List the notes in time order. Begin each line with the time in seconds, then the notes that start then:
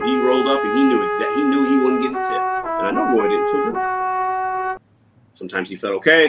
0.00 G#4
2.13 F#4
2.64 E4
2.93 F#4
3.18 G#4
3.73 F#4